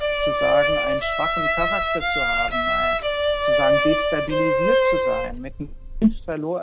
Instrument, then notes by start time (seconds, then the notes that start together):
violin
0.00 D5
1.01 E5
1.99 F5
2.50 E5
3.02 D5
4.29 C5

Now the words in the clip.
zu sagen, einen schwachen Charakter zu haben, äh, zu sagen, destabilisiert zu sein. Mit einem verlor